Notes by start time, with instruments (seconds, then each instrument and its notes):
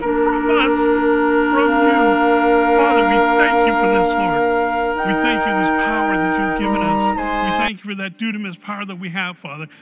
0.00 bassoon A#3, clarinet D4, flute A#4, oboe A#4
1.65 flute F5
4.94 bassoon D#4, clarinet D#4, flute G5
6.60 bassoon G3, flute A#5
7.16 bassoon G#3, oboe C5, flute G#5